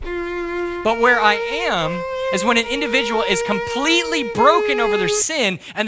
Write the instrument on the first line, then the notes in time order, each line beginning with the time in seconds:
violin
0.04 F4
0.87 A#4
1.76 C5
2.61 A#4
4.35 G#4